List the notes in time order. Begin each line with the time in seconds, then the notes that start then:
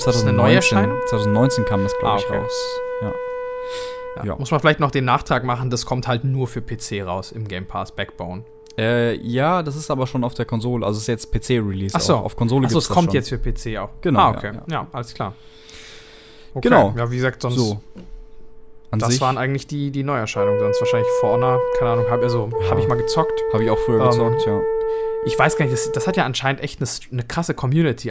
0.00 B4
4.24 A4
20.34 B4
22.51 A4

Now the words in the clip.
Ist das eine Neuerscheinung? 2019 kam das, glaube ah, okay. ich, raus. Ja. Ja. Muss man vielleicht noch den Nachtrag machen, das kommt halt nur für PC raus im Game Pass Backbone. Äh, ja, das ist aber schon auf der Konsole, also es ist jetzt PC-Release. Achso, auf Konsole Achso, es kommt schon. jetzt für PC auch. Genau. Ah, okay. Ja, ja. alles klar. Okay. Genau. Ja, wie gesagt, sonst. So. das waren eigentlich die, die Neuerscheinungen, sonst wahrscheinlich For Honor, keine Ahnung, habe also, ja. hab ich mal gezockt. Habe ich auch früher ähm, gezockt, ja ich weiß gar nicht, das, das hat ja anscheinend echt eine, eine, krasse Community.